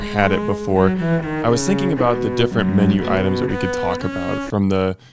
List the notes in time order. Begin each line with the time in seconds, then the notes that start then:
0.00 G#3
0.78 F#3
1.00 E3
1.23 D#3
1.47 C#3
2.03 B2
2.50 F#2
3.00 B2
3.50 B3
4.00 C#4